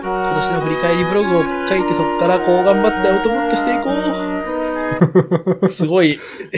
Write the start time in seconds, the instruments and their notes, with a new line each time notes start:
0.00 bassoon F#3, clarinet F#4, oboe A#4, flute F#5
0.58 bassoon B3, oboe D#5, flute G#5
1.18 bassoon C#4, clarinet F4, oboe C#5
1.50 oboe B4
1.76 bassoon D4, oboe A#4, flute A#5
2.36 bassoon D#4, flute F#5
2.66 bassoon D#3, clarinet D#4
2.95 bassoon F#3
3.23 bassoon A#3, clarinet D4, flute F5
3.53 bassoon G#3
3.83 bassoon F#3, clarinet D#4, flute D#5
4.14 clarinet D4
4.42 bassoon B3, clarinet D#4
4.74 oboe G#4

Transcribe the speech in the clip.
今年の振り返りブログを書いてそっからこう頑張ってアウトプットしていこう。すごい、